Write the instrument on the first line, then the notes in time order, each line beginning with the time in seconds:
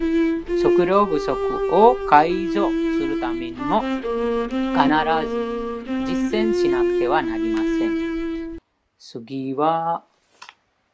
viola
0.00 E4
0.47 F4
0.92 G4
2.29 E4
3.58 D4
3.78 C4
4.03 A#3
4.49 C4
4.93 A#3
5.86 C4
6.30 F4
7.21 E4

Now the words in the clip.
食料不足を解除するためにも必ず実践しなくてはなりません。次は